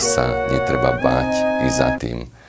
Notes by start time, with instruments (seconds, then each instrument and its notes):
0.00 tuba A#3, trombone F#4, horn C#5, trumpet F#5
0.98 tuba C4, trombone D#4, horn D#5, trumpet G#5